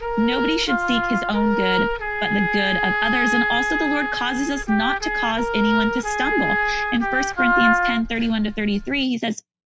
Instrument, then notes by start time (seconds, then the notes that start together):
oboe
0.00 A#4
0.66 F4
1.33 A#4
1.99 G#4
4.66 G4
5.00 G#4
5.36 A#4
6.03 G#4
7.00 G4
7.36 F4